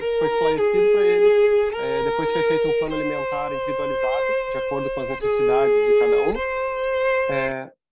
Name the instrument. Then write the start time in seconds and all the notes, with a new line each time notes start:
violin
0.00 A#4
0.58 G#4
1.72 A#4
2.90 C5
5.20 G#4
6.35 C5